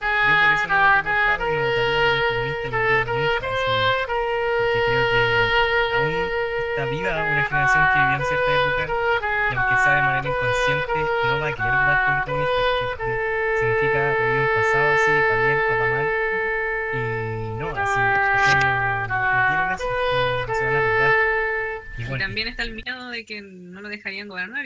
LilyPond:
\new Staff \with { instrumentName = "oboe" } { \time 4/4 \tempo 4 = 88 gis'4 g'8 gis'8 ais'2 | a'8 ais'8 c''4 ais'2~ | ais'2~ ais'8 gis'8 fis'4 | b'4 ais'8 gis'8 fis'4 b'4 |
ais'4 fis'4 b'4 a'4~ | a'1~ | a'2 g'2 | fis'4 b'4 a'2 | }